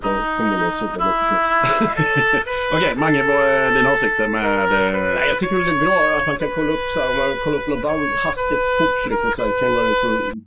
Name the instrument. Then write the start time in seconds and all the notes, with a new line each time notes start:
oboe
0.02 D#4
0.98 E4
1.95 A4
2.46 B4
2.96 A4
4.42 A#4
4.92 B4
5.41 C#5
6.39 B4
7.87 C#5
8.36 B4
9.10 A#4
9.38 B4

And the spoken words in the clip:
kommer förmodligen supa bort ikväll. Okej, Mange, vad är dina åsikter med... Eh... Nej, jag tycker väl det är bra att man kan kolla upp så här, om man kollar upp något band hastigt fort liksom så här, kan man, liksom,